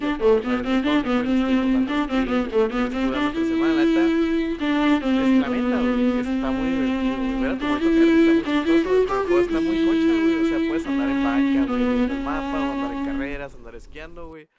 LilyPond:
\new Staff \with { instrumentName = "viola" } { \time 4/4 \tempo 4 = 144 d'8 a8 b8 c'8 d'8 b8 c'4~ | c'8 d'8 c'8 b8 a8 b8 c'8 d'8 | e'2. d'4 | c'4 b2 c'4~ |
c'2~ c'16 d'8 e'4~ e'16~ | e'16 d'8 e'8 fis'8 g'8 f'8 e'4~ e'16~ | e'2 cis'2 | b4 cis'2. | }